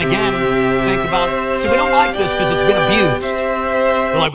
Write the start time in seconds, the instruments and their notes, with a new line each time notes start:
0.00 cello C3, viola C4, violin G4 E5
1.06 cello C4, viola G4, violin C5
1.63 violin F5
2.12 cello B3, violin D5 G5
3.20 cello C4, violin C5 E5